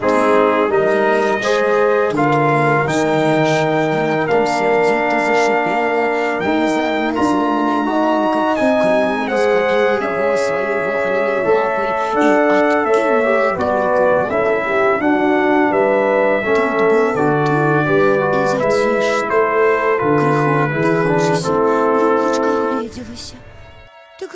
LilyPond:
<<
  \new Staff \with { instrumentName = "trumpet" } { \time 4/4 \tempo 4 = 84 gis'4 dis''2 f''4 | g''2 f''2~ | f''4 g''4 ais''2 | gis''4 fis''4 e''2~ |
e''4 fis''4 e''4 d''4 | e''4 fis''4 e''2 | d''2 e''4 c''4 | b'2 a'2 | }
  \new Staff \with { instrumentName = "horn" } { \time 4/4 dis'4 ais'4 c''4 ais'4~ | ais'1~ | ais'2. dis''4~ | dis''4 c''4 cis''2~ |
cis''4 d''4 cis''4 b'4 | a'8 g'8 fis'4 b'4 a'4~ | a'4 b'2 a'4~ | a'4 gis'4 e'2 | }
  \new Staff \with { instrumentName = "trombone" } { \time 4/4 c'4 dis'4 gis'4 f'4 | dis'2 d'2~ | d'4 dis'4 f'4 fis'4 | dis'4 gis'2. |
a'2~ a'8 g'8 fis'4 | e'4 d'2 cis'4 | fis'4 g'8 fis'8 e'2 | f'4 e'8 d'8 c'2 | }
  \new Staff \with { instrumentName = "tuba" } { \time 4/4 gis4 g4 gis4 d4 | dis2 ais2~ | ais4 dis'4 d'4 dis'4 | c'4 gis4 cis'2 |
a4 d'4 a4 b4 | cis'4 d'4 g4 a4 | d4 g4 gis4 a4 | d4 e4 a2 | }
>>